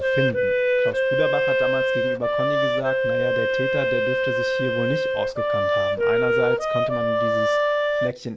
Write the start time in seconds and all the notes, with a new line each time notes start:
0.00 C5
0.33 B4
0.92 C5
2.20 D5
2.82 C5
5.35 D5
5.97 A#4
6.58 D#5
6.89 D5